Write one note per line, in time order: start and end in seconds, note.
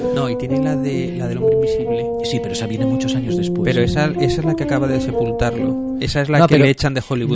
0.00 0.47 B3
0.48 0.92 C4
0.92 1.38 F3
1.40 1.85 A3
1.85 2.77 A#3
2.77 3.23 C4
3.27 4.15 F3
4.15 4.39 F4
4.43 4.62 E4
4.62 4.85 D4
4.88 5.11 C4
5.12 5.58 A#3
5.58 6.03 C4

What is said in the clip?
No, y tiene la de la del hombre invisible. Sí, pero esa viene muchos años después. pero ¿eh? esa, esa es la que acaba de sepultarlo. Esa es la No, que pero- le echan de Hollywood.